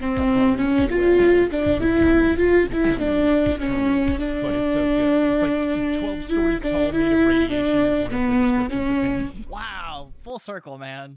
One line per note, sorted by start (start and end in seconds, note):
0.00 0.58 C4
0.58 0.88 C#4
0.90 1.50 F4
1.51 1.80 D4
1.80 2.37 E4
2.37 2.67 F4
2.72 2.99 E4
2.99 3.59 D4
3.59 4.19 C#4
4.19 6.29 D4
6.29 6.59 E4
6.62 6.92 D4
6.92 7.49 E4
7.49 8.09 D4
8.11 8.69 B3
8.69 9.29 C#4